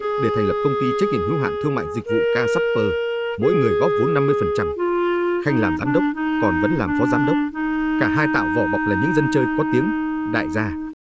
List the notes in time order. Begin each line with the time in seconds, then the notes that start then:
0.00 G#4
2.05 A#4
3.39 G#4
4.76 F4
5.44 D#4
5.82 D4
6.13 D#4
6.83 D4
7.51 D#4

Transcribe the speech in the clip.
để thành lập công ty trách nhiệm hữu hạn thương mại dịch vụ K Supper, mỗi người góp vốn 50%. Khanh làm giám đốc, còn Vấn làm phó giám đốc. Cả hai tạo vỏ bọc là những dân chơi có tiếng, đại gia.